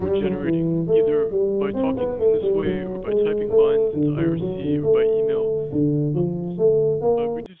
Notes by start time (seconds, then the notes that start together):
0.00 G3
0.22 F#3
0.43 E3
0.87 A3
1.31 G3
1.74 C4
1.97 B3
2.18 A3
2.42 G3
2.64 F#3
3.06 G#3
3.49 A3
3.93 D3
4.17 E3
4.40 F#3
4.62 D3
4.83 A3
5.72 D3
6.14 F3
6.58 A3
7.01 A#3